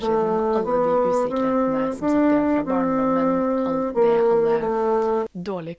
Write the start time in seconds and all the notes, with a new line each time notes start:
0.00 A3
0.64 B3
1.29 C4
2.00 D4
2.65 C4
3.94 A#3
4.59 A3